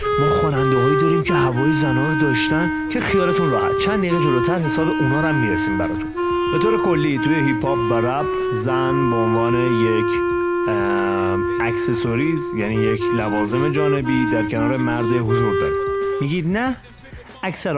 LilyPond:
\new Staff \with { instrumentName = "clarinet" } { \time 4/4 \tempo 4 = 118 gis'4 g'4. f'8 dis'4~ | dis'2 g'2 | f'4 dis'2. | f'2 dis'4 f'4 |
fis'4 f'2.~ | f'1~ | f'4 g'8 f'8 dis'8 f'8 g'8 dis'8~ | dis'8 d'8 dis'8 f'8 g'2 | }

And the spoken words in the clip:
ما خواننده هایی داریم که هوای زنا رو داشتن که خیالتون راحت. چند دقیقه جلوتر حساب اونا رو هم می‌رسیم براتون. به طور کلی توی هیپ هاپ و رپ زن به عنوان یک accessories یعنی یک لوازم جانبی در کنار مرد حضور داره. میگید نه؟ اکثر